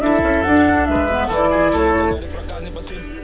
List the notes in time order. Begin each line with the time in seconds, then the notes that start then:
0.00 D4 E4 A4 E5
0.23 C#4
0.43 D4 F#5
0.85 G#3 B4 E5
1.10 B3
1.27 E3 E4 A4
1.33 D5
1.50 G#4
1.72 A3 A4 C#5